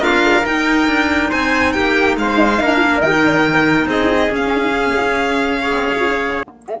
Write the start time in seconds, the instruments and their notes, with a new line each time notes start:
0.00 cello D4, clarinet F4, trumpet A#4, violin F5
0.43 clarinet D#4, cello D#4, violin G5
0.87 cello D4
1.29 cello C4, trumpet C5, violin G#5
1.72 cello A#3, trumpet G4, violin G5
2.16 cello G#3, trumpet C5, violin F5
2.60 cello A#3, clarinet D4, trumpet A#4
3.01 cello D#3, clarinet D#4, violin G5
3.86 cello C4, trumpet G#4, violin D#5
4.30 cello C#4, clarinet C#4, violin F5
5.61 clarinet G#4, trumpet C#5